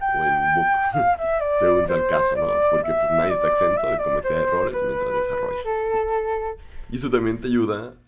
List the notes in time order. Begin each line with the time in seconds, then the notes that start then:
0.00 G5
0.92 F5
1.18 E5
1.39 D5
1.88 C5
2.35 D5
2.83 E5
3.29 D5
3.76 E5
3.98 D5
4.23 C5
4.71 B4
5.64 A4